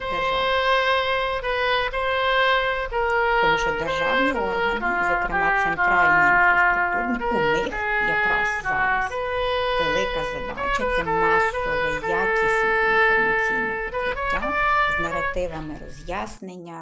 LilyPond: \new Staff \with { instrumentName = "oboe" } { \time 4/4 \tempo 4 = 125 c''2. b'4 | c''2 ais'2 | c''4 ais'4 f'4 g'4 | f'2. ais'4 |
gis'2 fis'4 b'4~ | b'2 cis''8 b'8 a'4 | b'4 a'2.~ | a'4 b'8 cis''8 d''4. cis''8 | }